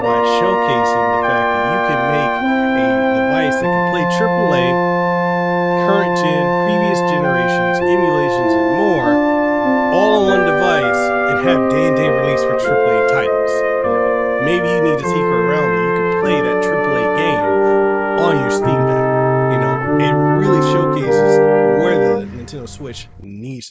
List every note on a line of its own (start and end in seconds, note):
0.00 2.40 A#3
0.00 2.43 F4
0.00 2.40 D5
0.00 1.22 A#5
1.22 3.62 G5
2.40 3.60 C4
2.40 3.62 E4
2.40 9.00 C5
3.60 7.80 F3
3.60 10.21 F4
3.60 7.22 A5
7.23 7.80 G5
7.80 8.40 F4
7.80 10.20 A5
8.40 9.00 E4
9.02 9.62 D4
9.02 11.43 D5
9.63 10.23 C4
10.23 11.42 B3
10.23 12.61 G4
10.23 10.82 G5
10.82 11.42 F5
11.42 12.02 C4
11.42 14.43 C5
11.42 12.63 D#5
12.02 12.62 A#3
12.61 13.83 A3
12.61 16.20 F4
12.61 13.23 F5
13.25 13.83 D#5
13.83 15.03 A#3
13.83 15.02 D5
14.43 15.02 A#4
15.02 16.23 F3
15.02 17.41 A4
15.02 16.21 C5
16.20 17.41 F#3
16.20 18.60 D4
16.20 17.41 D5
17.41 18.61 G3
17.41 19.81 G4
17.41 18.62 A#4
18.60 19.84 C3
18.60 19.80 D#4
18.60 21.00 A4
19.81 21.04 D3
19.81 20.41 D4
19.81 21.00 F#4
20.44 21.03 C4
21.00 22.24 G3
21.00 22.23 A#3
21.00 22.21 D4
21.00 22.20 G4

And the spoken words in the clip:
by showcasing the fact that you can make a device that can play AAA, current gen, previous generations, emulations, and more all on one device and have day and day release for AAA titles. You know, maybe you need to tinker around, but you could play that AAA game on your Steam Deck. You know, it really showcases where the Nintendo Switch needs